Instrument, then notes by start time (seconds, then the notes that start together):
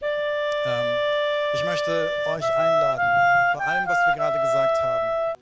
clarinet
0.01 D5
2.40 E5
2.96 F5
3.58 G5
3.85 F5
4.17 E5